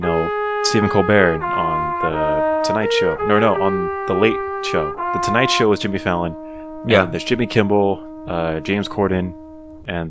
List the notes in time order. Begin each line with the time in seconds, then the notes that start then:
0.02 G#4
1.41 F4
2.12 D#4
2.80 A#4
3.18 G#4
3.53 G4
4.97 F4
5.67 D#4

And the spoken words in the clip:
know, Stephen Colbert on the Tonight Show. No, no, on the Late Show. The Tonight Show is Jimmy Fallon. Yeah. And there's Jimmy Kimmel, uh, James Corden, and